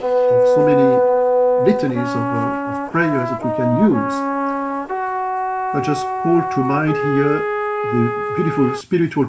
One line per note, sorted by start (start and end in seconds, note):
0.00 1.93 B3
1.93 2.91 C#4
2.92 3.41 E4
3.41 3.90 D#4
3.92 4.88 C#4
4.88 6.85 F#4
6.86 8.81 G#4